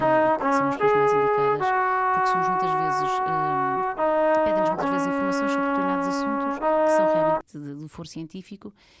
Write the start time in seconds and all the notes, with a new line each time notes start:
0.00 D#4
0.41 C#4
0.79 G#4
1.59 F#4
3.97 D#4
4.81 C#4
6.60 D#4